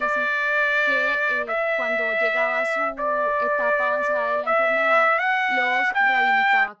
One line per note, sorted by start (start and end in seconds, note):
0.00 1.46 D5
1.47 2.95 E5
2.97 4.45 D5
4.45 5.18 E5
5.18 5.92 F#5
5.94 6.68 G5